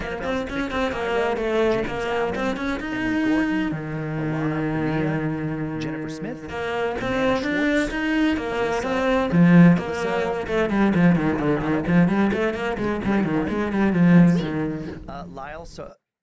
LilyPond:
\new Staff \with { instrumentName = "cello" } { \time 4/4 \tempo 4 = 129 ais8 c'8 cis'8 c'8 ais4 a4 | ais4 c'8 cis'8 dis'2 | dis1~ | dis2 ais4 c'4 |
d'4 dis'4 ais4 c'4 | f4 ais4. a8 g8 f8 | dis8 d8 dis8 f8 g8 a8 ais8 gis8 | g8 dis8 gis8 g8 f4 dis4 | }